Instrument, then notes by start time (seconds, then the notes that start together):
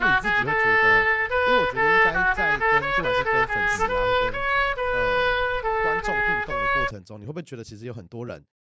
oboe
0.00 F#4
0.23 G#4
0.46 A4
1.29 B4
1.75 A4
2.13 F#4
2.36 G#4
2.60 A4
2.81 C#5
3.03 B4
3.25 A4
3.48 G#4
3.78 A4
3.88 B4
4.33 C#5
4.77 B4
5.63 A4
6.02 G#4
6.49 C#5